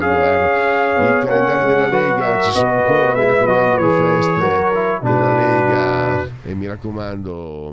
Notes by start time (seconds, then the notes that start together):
0.00 C#4 G#4 C#5 F5
0.96 B3
1.28 A#3 C#4 F#5
1.62 G#3
1.89 F#3 F#4 B4
2.20 A#4 E5
2.53 B3 B4 D#5
2.86 A#3
3.14 G#3 E4 E5
3.45 F#3 F#4 D#5
3.77 E3 G#4 C#5
4.39 F#3 F#4 A#4
4.74 E4
5.02 B2 D4 F#4 B4